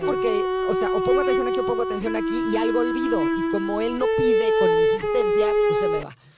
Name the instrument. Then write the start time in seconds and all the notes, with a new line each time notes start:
violin
0.00 F#4
2.05 E4
3.99 A4
5.01 G#4